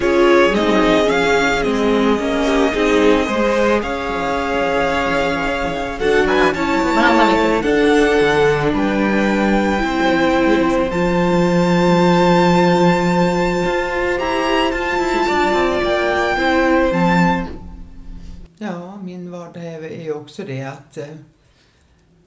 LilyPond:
<<
  \new Staff \with { instrumentName = "violin" } { \time 4/4 \tempo 4 = 110 cis''4 dis''4 f''4 dis''4~ | dis''2. f''4~ | f''2. fis''8 gis''8 | a''2 fis''2 |
g''1 | a''1~ | a''2 ais''4 a''4~ | a''4 g''2 a''4 | }
  \new Staff \with { instrumentName = "violin" } { \time 4/4 gis'1~ | gis'8 g'8 gis'4 c''4 cis''4~ | cis''2. a'8 b'8 | cis''2 a'2 |
b'2 c''2~ | c''1~ | c''1 | d''2 c''2 | }
  \new Staff \with { instrumentName = "viola" } { \time 4/4 f'4 dis'4 cis'4 c'4 | cis'4 dis'4 gis'2~ | gis'2. fis'4 | e'2 d'2~ |
d'2 e'2 | f'1~ | f'2 g'4 f'4~ | f'2 e'4 c'4 | }
  \new Staff \with { instrumentName = "cello" } { \time 4/4 cis'4 c'4 cis'4 gis4 | ais4 c'4 gis4 cis'4~ | cis'2. d'4 | cis'8 b16 cis'16 a4 d'4 d4 |
g2 c'2 | f1~ | f4 f'4 e'4 f'8 e'8 | d'8 c'8 ais4 c'4 f4 | }
>>